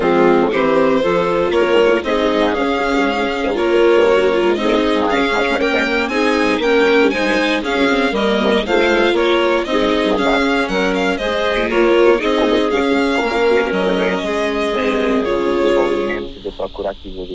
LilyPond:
<<
  \new Staff \with { instrumentName = "violin" } { \time 4/4 \tempo 4 = 118 f'4 c''2 cis''4 | dis''4 f''2 cis''4~ | cis''4 dis''4 f''4 g''4 | gis''4 g''4 gis''4 f''4 |
dis''4 f''4 cis''4 dis''4 | f''4 fis''8 f''8 dis''4 cis''4 | dis''4 f''2 dis''4~ | dis''2 cis''2 | }
  \new Staff \with { instrumentName = "clarinet" } { \time 4/4 c'4 g'4 a'4 ais'4 | gis'2. ais'4~ | ais'4 gis'2 ais'4 | gis'4 ais'4 c''4 gis'4 |
ais'4 c''4 ais'4 gis'4~ | gis'4 ais'4 c''4 ais'4 | gis'2 ais'2 | gis'1 | }
  \new Staff \with { instrumentName = "viola" } { \time 4/4 gis4 c'4 f'2 | dis'4 cis'2 f'4 | fis'8 f'8 dis'4 cis'4 ais4 | dis'4 cis'4 dis'4 cis'8 c'8 |
ais4 f'2 dis'4 | cis'2 gis'4 f'4 | dis'4 cis'2.~ | cis'4 c'4 f'2 | }
  \new Staff \with { instrumentName = "bassoon" } { \time 4/4 f4 e4 f4 ais4 | c'4 cis'2 ais4~ | ais4 c'4 cis'2 | c'4 ais4 gis4 cis'4 |
g4 a4 ais4 c'4 | cis'4 fis4 gis4 ais4 | c'4 cis'4 ais4 fis4 | gis2 cis2 | }
>>